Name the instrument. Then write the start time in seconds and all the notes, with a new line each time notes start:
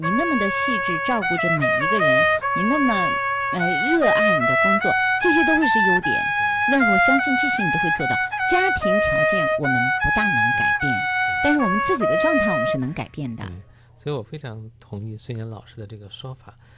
trumpet
0.02 C#5
1.21 F#5
1.38 E5
1.60 D#5
1.80 C#5
1.98 D#5
2.41 C#5
3.59 F#5
4.00 D#5
4.39 E5
4.80 F#5
5.20 G#5
5.61 A5
6.02 G#5
6.79 F5
7.19 F#5
7.58 G#5
7.99 F#5
8.31 G#5
8.39 F#5
8.81 D#5
9.63 F#5
9.99 G#5
10.79 F#5
11.59 C#5
12.00 D#5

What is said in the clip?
你那么的细致，照顾着每一个人，你那么呃热爱你的工作，这些都会是优点。那我相信这些你都会做到。家庭条件我们不大能改变，但是我们自己的状态我们是能改变的。所以我非常同意孙岩老师的这个说法。”